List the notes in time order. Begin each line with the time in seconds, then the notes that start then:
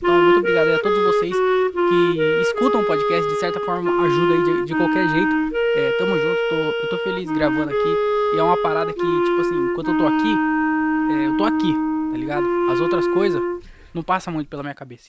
0.02 F4
0.43 A#4
0.82 G#4
1.27 F#4
1.73 F4
2.15 A#4
2.54 G#4
3.82 F4
4.67 D#4
5.51 A#4
7.24 D#4
7.67 G#4
8.96 F4
9.80 D#4
12.32 F4